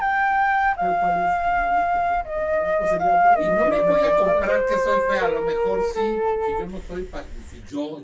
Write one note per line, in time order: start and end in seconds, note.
0.00 0.74 G5
0.76 2.24 F5
2.24 2.98 D#5
2.99 3.35 F5
3.35 3.70 D#5
3.70 4.44 D5
4.47 5.19 C5
5.19 5.93 A#4
5.94 6.68 A4